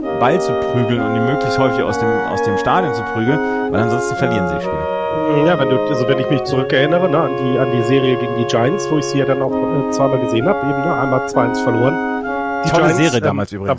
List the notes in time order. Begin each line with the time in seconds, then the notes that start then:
0.00 A#3 C#4 G4 D#5
0.94 C4 G#4 F5
1.83 A#3 C#4 A#4 F#5
2.31 G#5
2.78 F#5
3.22 C4 D#4 G#4
3.69 C#4 F4 F5
4.16 F3 G#4 C#5
4.61 F#3 A#4 D#5
5.11 D#3
5.52 G#3 D#4 C5
6.01 F4
6.22 F#4
6.46 C#3 G#4 C#5
6.71 F4
9.46 C4 D#4 D#5
10.38 C#4 F5
11.31 C4 D#4 F#5
12.22 C#4 F5